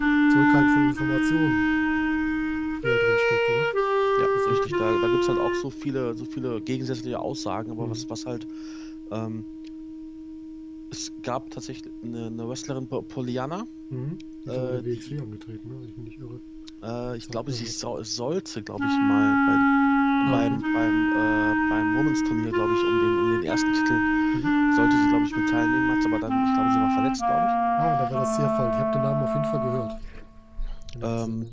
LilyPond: \new Staff \with { instrumentName = "clarinet" } { \time 4/4 \tempo 4 = 64 d'4 dis'2 ais'4 | g'4 f'4 dis'2~ | dis'1~ | dis'1~ |
dis'1 | cis'2 dis'2 | f'4 dis'4 d'4 dis'4 | c'4 ais4 a2 | }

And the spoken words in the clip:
Zurückhalten von Informationen eher drin steckt, oder? Ja, Das ist richtig. richtig. Da, da gibt es halt auch so viele, so viele gegensätzliche Aussagen, aber Mhm. was, was halt, ähm, es gab tatsächlich eine, eine Wrestlerin, Po- Poliana, Mhm. Die ist Äh, WXW angetreten, ne? wenn ich mich nicht irre. äh, ich glaube, sie so, sollte, glaube ich, mal bei Ah, beim, okay. beim, äh, beim Women's Turnier, glaube ich, um den, um den ersten Titel Mhm. sollte sie, glaube ich, mit teilnehmen, hat aber dann, ich glaube, sie war verletzt, glaube ich. Ah, da war das sehr falsch. Ich habe den Namen auf jeden Fall gehört. Ähm, Sendung.